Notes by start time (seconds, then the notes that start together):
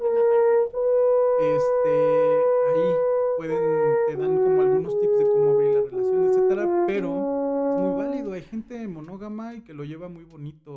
0.00 A#4
0.73 B4
3.48 A#4
4.14 F#4
4.84 G#4
5.92 F#4
6.58 F4
6.94 C#4